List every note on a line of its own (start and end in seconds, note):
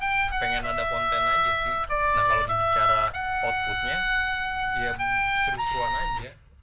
0.00 0.31 G5
0.31 0.62 F#5
0.63 1.86 E5
1.89 2.48 D5
2.48 3.10 E5
3.13 4.98 F#5
4.98 5.58 G5
5.58 6.19 A#5